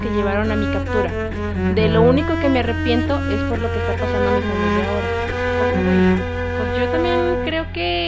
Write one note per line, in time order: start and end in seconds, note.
0.00 0.44 G#3
0.45 0.86 C#4
0.86 1.08 B3
1.09 1.31 A3
1.34 1.55 G#3
1.55 1.77 F#3
1.78 2.17 E3
2.17 2.61 E4
2.65 3.09 D#4
3.10 3.54 C#4
3.56 3.98 A#3
3.98 4.42 B3
4.42 4.84 G#3
4.84 5.28 A#3
5.30 5.74 B3
5.74 6.17 F#3
6.17 7.49 B3